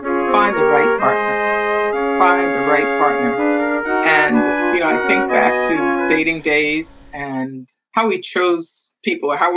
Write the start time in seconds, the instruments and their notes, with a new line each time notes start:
0.00 bassoon C#4, saxophone F4, trumpet G#4 C#5
0.26 bassoon C4
0.52 bassoon A#3, saxophone G4, trumpet A#4
0.97 bassoon G#3, saxophone G#4, trumpet C5 D#5
1.92 bassoon C#4, trumpet C#5 F5
3.36 bassoon D4, trumpet B4
3.59 trumpet A#4
3.83 bassoon D#4, saxophone F#4, trumpet F#5
4.29 bassoon D4, trumpet B4 G#5
4.55 saxophone F4
4.79 bassoon D#4, saxophone F#4, trumpet A#4 F#5
5.03 bassoon C#4
5.27 bassoon B3, trumpet D#5 G#5
5.71 bassoon C#4, saxophone F4, trumpet C#5
5.98 trumpet B4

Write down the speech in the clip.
find the right partner. Find the right partner. And, you know, I think back to dating days and how we chose people, how